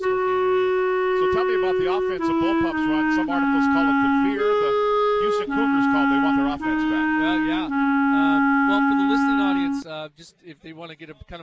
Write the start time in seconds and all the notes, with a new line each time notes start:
0.00 F#4
2.18 E4
2.71 D#4
3.27 C#4
4.36 G#4
5.46 C#4
6.59 D#4
7.67 C#4